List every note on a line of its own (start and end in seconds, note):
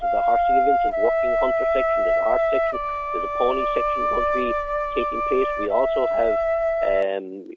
0.00 0.91 F5
0.91 2.72 E5
2.72 5.68 D5
5.68 7.02 E5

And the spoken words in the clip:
is the horsing events. There's working hunter section, there's a horse section, there's a pony section going to be taking place. We also have um,